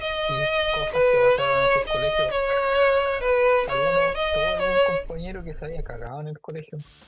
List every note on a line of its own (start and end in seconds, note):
0.00 0.92 D#5
0.92 1.38 B4
1.38 1.84 C#5
1.87 2.30 D#5
2.30 3.20 C#5
3.20 3.66 B4
3.68 4.14 C#5
4.14 4.59 D#5
4.59 5.04 C#5